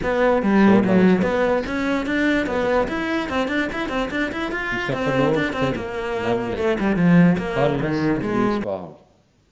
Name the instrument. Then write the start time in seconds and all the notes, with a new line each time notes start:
cello
0.02 B3
0.42 G3
0.84 F#3
1.21 B3
1.66 C#4
2.06 D4
2.46 B3
2.88 E4
3.29 C4
3.47 D4
3.72 E4
3.88 C4
4.11 D4
4.32 E4
4.51 F4
4.93 C4
5.34 D4
5.53 C4
5.75 A#3
6.57 A3
6.79 G3
6.95 F3
7.38 A#3
7.80 D#3
8.21 G#3